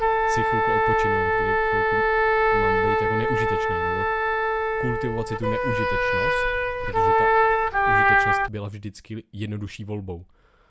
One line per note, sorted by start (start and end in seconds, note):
0.00 5.38 A4
5.42 6.93 B4
6.93 7.70 A4
7.72 8.48 G4